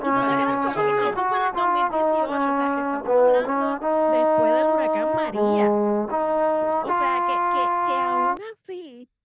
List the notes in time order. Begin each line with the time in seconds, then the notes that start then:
0.00 C#4
0.76 G#4
1.15 F#4
1.54 F4
1.90 D#4
2.28 C#4
3.06 B3
3.45 C#4
3.81 D#4
5.32 G#3
6.10 D#4
6.87 F4